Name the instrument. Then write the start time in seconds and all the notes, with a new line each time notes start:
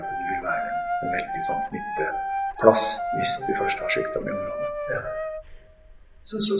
flute
0.00 G5
0.43 F5
1.26 G5
1.71 G#5
2.11 G5
2.55 G#5
2.96 F5
3.40 G5
3.77 D#5
4.23 D5
5.02 D#5